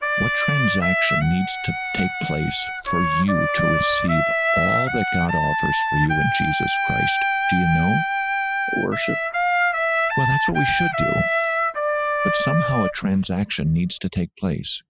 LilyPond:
\new Staff \with { instrumentName = "trumpet" } { \time 4/4 \tempo 4 = 148 d''2 e''4 fis''4~ | fis''2. cis''4 | d''2 e''2 | fis''4 a''2 g''4~ |
g''1~ | g''2 e''4 f''4 | e''4 a''4 g''4 e''4~ | e''4 d''2. | }